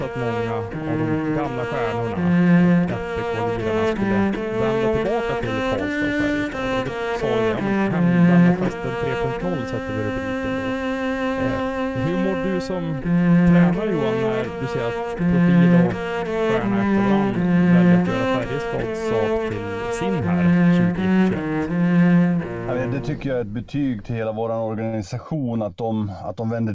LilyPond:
\new Staff \with { instrumentName = "cello" } { \time 4/4 \tempo 4 = 83 ais4 dis4 ais4 f4 | ais4 a8 g8 a4 ais8 c'8 | d'4 c'8 ais8 a8 g8 f4 | ais4 c'2.~ |
c'2 f4 a4 | ais4 f4 ais8 a8 g4 | f4 c'8 ais8 a4 ais4 | f4 fis8 dis8 f4 ais,4 | }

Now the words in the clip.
att många av de gamla stjärnorna och FBK-lirarna skulle vända tillbaka till Karlstad och Färjestad. Och då sa vi det, ja men Hemvändarfesten 3.0 sätter vi rubriken då. Eh, hur mår du som tränare Johan, när du ser att profil och stjärna efter varann väljer att göra Färjestads sak till sin här 2021? Det tycker jag är ett betyg till hela vår organisation att de, att de vänder